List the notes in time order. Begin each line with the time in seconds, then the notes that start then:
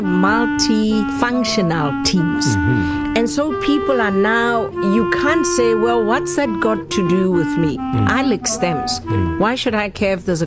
0.00 D4
0.86 C#4
1.29 A3
1.72 C#4
2.13 D4
3.47 G4
4.72 F4
6.41 E4
6.88 F4
7.29 D4
7.73 C4
8.39 B3
8.47 A3
8.56 B3
9.03 E4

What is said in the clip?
multi-functional teams. Mm-hmm. And so people are now, you can't say, well, what's that got to do with me? Mm. I lick stems. Mm. Why should I care if there's a